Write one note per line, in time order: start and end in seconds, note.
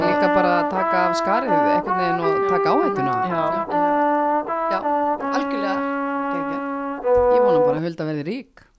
0.00 0.74 D4
0.76 1.46 E4
1.46 1.83 D4
1.87 2.21 F#4
2.21 2.95 G4
2.95 3.30 F#4
3.30 3.67 E4
3.70 4.44 D4
4.47 4.81 E4
4.81 5.19 D4
5.20 7.02 C#4
7.02 7.76 B3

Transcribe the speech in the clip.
Og líka bara taka af skarið einhvern veginn og taka áhættuna. Já, Já. já, já, algjörlega Gekja. Ég vona bara að Hulda verði rík.